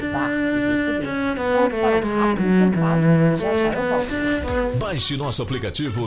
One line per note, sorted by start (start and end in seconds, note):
0.00 1.02 D4
1.04 1.36 C#4
1.36 1.70 B3
1.70 2.02 A3
2.02 2.36 G#3
2.38 2.72 F#3
2.75 3.38 E3
3.38 3.73 A3
3.74 4.08 B3
4.09 4.43 D4
4.43 4.77 B3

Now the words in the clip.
Dar e Receber, vamos para um rápido intervalo e já já eu volto. Baixe nosso aplicativo